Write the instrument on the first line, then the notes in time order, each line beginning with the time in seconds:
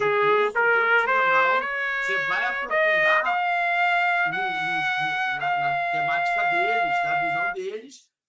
trumpet
0.00 G#4
0.55 A#4
1.07 C5
1.60 C#5
2.69 D#5
3.25 F5
4.31 F#5
5.40 F5